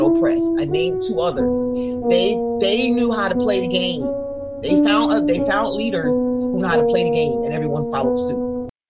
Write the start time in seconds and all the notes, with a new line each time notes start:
0.00 E4
0.70 F#4
1.37 B3
2.02 A#3
3.33 B3
3.99 C#4
4.67 D4
5.36 C#4
6.02 B3
6.69 A#3
8.01 B3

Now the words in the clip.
oppressed. I named two others. They they knew how to play the game. They found uh, they found leaders who know how to play the game, and everyone followed suit.